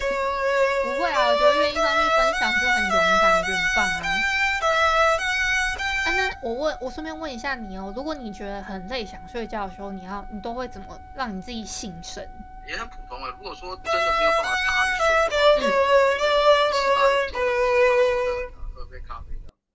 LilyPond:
\new Staff \with { instrumentName = "violin" } { \time 4/4 \tempo 4 = 104 cis''2 d''4 e''4 | fis''4 e''4 fis''4 g''4 | e''4 fis''4 g''4 fis''4~ | fis''1~ |
fis''1~ | fis''1 | e''4 fis''4 e''8 d''8 cis''4 | d''4 cis''4 b'2 | }